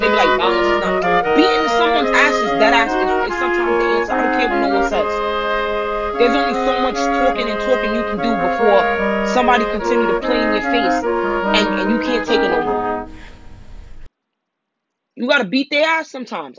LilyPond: <<
  \new Staff \with { instrumentName = "flute" } { \time 4/4 \tempo 4 = 147 dis''4 d''4 dis''8 f''8 fis''4 | f''4 dis''4 f''4 fis''4 | gis''2 fis''4 f''4 | dis''2. f''4 |
fis''4 f''4 dis''2 | f''2 dis''2 | cis''4 dis''4 f''4 cis''4 | dis''8 cis''8 b'4 ais'8 gis'4. | }
  \new Staff \with { instrumentName = "oboe" } { \time 4/4 b'4 ais'4. d''8 dis''4~ | dis''8 d''8 dis''4. cis''8 c''8 ais'8 | gis'4 cis''4 gis'4. ais'8 | c''2. cis''4 |
dis''4 cis''4 c''2 | cis''2. c''4 | ais'4 gis'2 ais'4~ | ais'4. gis'8 g'4 dis'4 | }
  \new Staff \with { instrumentName = "clarinet" } { \time 4/4 gis'8 fis'8 f'4 fis'8 gis'8 ais'4~ | ais'8. gis'2~ gis'16 fis'4 | f'2 dis'4 f'8 g'8 | gis'1~ |
gis'1~ | gis'4 ais'2 gis'4 | f'4 dis'4 cis'8 dis'8 f'4 | dis'2 cis'8 b4. | }
  \new Staff \with { instrumentName = "bassoon" } { \time 4/4 gis4 ais8 gis8 fis8 f8 dis4 | ais4 c'4 cis'4 dis'4 | f'4 ais4 c'4 cis'4 | gis2. cis'4 |
c'4 cis'4 gis2 | cis'8 c'8 ais8 gis8 g4 gis4 | ais4 c'4 cis'8 c'8 ais8 gis8 | g4 gis4 dis4 gis,4 | }
>>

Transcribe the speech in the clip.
They be like, violence is not beating someone's ass is dead ass is, is sometimes the answer. I don't care what no one says. There's only so much talking and talking you can do before somebody continue to play in your face and, and you can't take it no more. You gotta beat their ass sometimes.